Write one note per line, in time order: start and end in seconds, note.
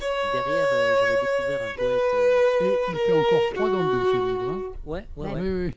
0.00 1.76 C#5
1.77 2.93 B4
2.93 3.52 A#4
3.56 4.73 F#4